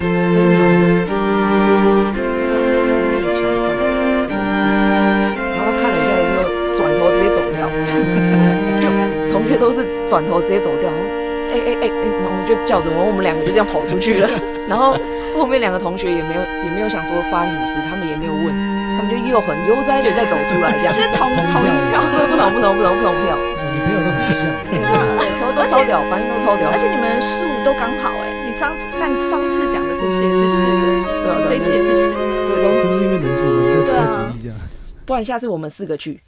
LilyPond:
<<
  \new Staff \with { instrumentName = "violin" } { \time 4/4 \tempo 4 = 56 c''4 ais'4 c''4 d''4 | g''4 f''4 d''4 g''4~ | g''4 f''2.~ | f''2. g''4~ |
g''4 ais''4 gis''2~ | gis''2 g''4 gis''4~ | gis''1 | ais''4 dis''8 cis''8 dis''4 cis''4 | }
  \new Staff \with { instrumentName = "violin" } { \time 4/4 a'4 g'4 f'2 | ais'4 c''4 ais'2~ | ais'1~ | ais'1~ |
ais'2 c''2 | cis''2. c''4~ | c''2. cis''4~ | cis''2 c''4 gis'4 | }
  \new Staff \with { instrumentName = "viola" } { \time 4/4 f'4 d'4 c'4 ais8 c'8 | d'4 c'4 f'4 dis'4~ | dis'4 d'2.~ | d'2. dis'4~ |
dis'1 | f'2 dis'2~ | dis'2. f'4 | fis'8 f'8 dis'8 f'8 fis'4 f'4 | }
  \new Staff \with { instrumentName = "cello" } { \time 4/4 f4 g4 a4 ais4 | g4 a4 ais4 dis8 f8 | g8 dis8 ais2.~ | ais2. dis'4~ |
dis'4 g4 gis2 | cis'8 c'8 ais4 dis4 gis4~ | gis2. cis'4 | fis4 gis2 cis4 | }
>>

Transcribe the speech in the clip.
他说哪有？我说：“那那那个墙上的人是？”然后他看了一下就说，转头直接走掉，就同学都是转头直接走掉，然后。哎哎哎哎，然后就叫着我，我们两个就这样跑出去了。然后后面两个同学也没有也没有想说发生什么事，他们也没有问，他们就又很悠哉的再走出来这样子 是。同同一票，不不同不同不同不同票，我女朋友都很像 哎、对对对对，超都超屌，反应都超屌而。且你们数都刚好哎、你上次上上次讲的故事也是四个，对啊对啊，这一次也是四个，对都是不是因为人数的关系？这不对啊太举例这样。不然下次我们四个去。